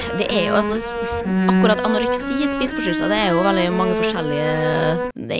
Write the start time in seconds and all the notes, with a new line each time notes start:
0.00 A#3
0.29 G#3
0.76 A#3
1.24 F#3
1.73 B3
2.20 C#4
2.69 D#4
3.19 E4
3.68 A3
4.15 B3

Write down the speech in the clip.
det er jo altså Akkurat anoreksi, spiseforstyrrelser, det er jo veldig mange forskjellige det,